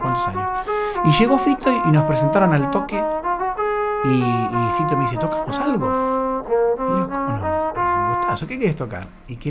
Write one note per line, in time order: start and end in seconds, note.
0.00 0.32 F4
0.33 0.65 F#4
0.66 0.94 G#4
0.94 1.26 F4
1.26 1.58 F#4
1.64 1.94 F4
1.94 2.57 D#4
2.57 2.89 C#4
2.91 3.23 D#4
3.23 3.39 F4
3.39 3.55 F#4
3.57 4.20 G#4
4.20 4.52 F#4
4.52 5.14 F4
5.14 5.47 D#4
5.48 5.79 C#4
5.79 6.43 C4
6.47 6.76 A#3
6.76 7.08 C4
7.08 7.40 C#4
7.42 7.74 D#4
7.75 8.39 F4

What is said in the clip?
cuantos años. Y llegó Fito y nos presentaron al toque. Y, Fito me dice, ¿tocamos algo? Le digo, ¿cómo no? Un gustazo, ¿qué quieres tocar? ¿Y qué